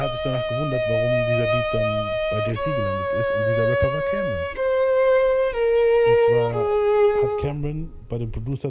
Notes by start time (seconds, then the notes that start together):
0.00 D#5
2.55 C#5
4.56 C5
5.52 A#4
6.51 G#4